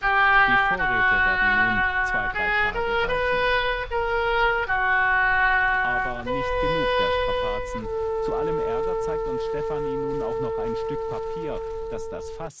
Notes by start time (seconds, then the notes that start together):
0.01 G4
0.78 F#4
2.34 G#4
2.74 A#4
3.08 B4
3.90 A#4
4.67 F#4
6.26 B4
7.81 A4